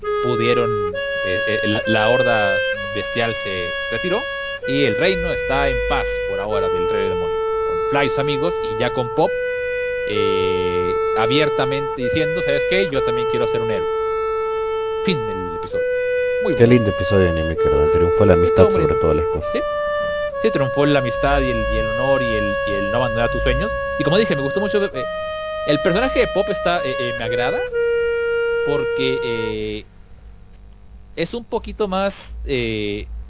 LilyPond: \new Staff \with { instrumentName = "clarinet" } { \time 4/4 \tempo 4 = 65 gis'4 cis''4 c''4 cis''4~ | cis''4 b'2 a'4~ | a'2 b'4 a'4~ | a'4 b'4 a'2~ |
a'4 b'4 cis''4 a'4~ | a'4 d''4 cis''2~ | cis''2. dis''4~ | dis''4 cis''8 b'8 ais'2 | }